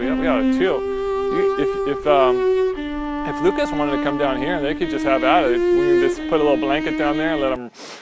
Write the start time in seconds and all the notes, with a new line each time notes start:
0.00 C4
0.64 G4
2.04 F#4
2.75 D4
4.81 D#4
5.45 F4
6.16 D#4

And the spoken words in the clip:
We, we got two. You, if if um, if Lucas wanted to come down here, they could just have at it. We can just put a little blanket down there and let them.